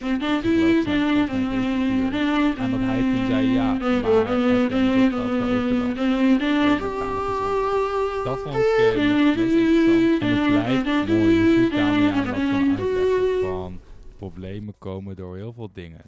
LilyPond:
\new Staff \with { instrumentName = "viola" } { \time 4/4 \tempo 4 = 141 c'8 d'8 e'4 d'4 c'4~ | c'4 d'4 c'2~ | c'4 b8 a8 b4 c'4 | b2 c'4 d'4 |
g'1 | a'4 d'4 e'2 | d'4 c'8 d'8 e'4. d'8~ | d'8 cis'16 b16 cis'4 fis'2 | }